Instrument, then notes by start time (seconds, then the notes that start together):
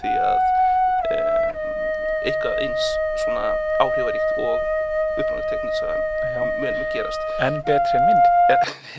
flute
0.00 F#5
1.01 E5
1.52 D#5
7.63 F5